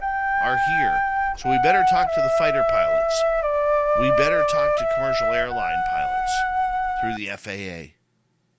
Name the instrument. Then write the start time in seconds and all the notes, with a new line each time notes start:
flute
0.00 G5
1.42 F#5
2.06 E5
3.42 D5
4.77 E5
5.48 F#5